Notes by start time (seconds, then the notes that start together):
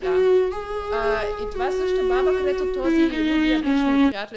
0.02 F#4
0.51 G#4
1.54 F#4
2.84 E4
3.11 D#4
3.63 C#4